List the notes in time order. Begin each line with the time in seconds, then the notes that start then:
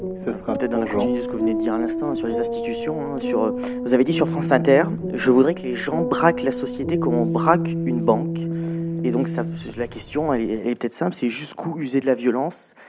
0.00 F#3
0.47 C#4
0.95 B3
1.38 E4
2.30 A#3
3.21 B3
4.08 E3
5.00 F#3
5.90 B3
6.83 E3